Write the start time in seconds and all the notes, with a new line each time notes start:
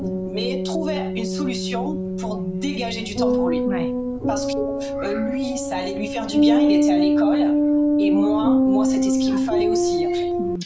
0.00 F#3
3.15 B3
4.23 C#4
6.31 D4
8.43 C4
9.50 F4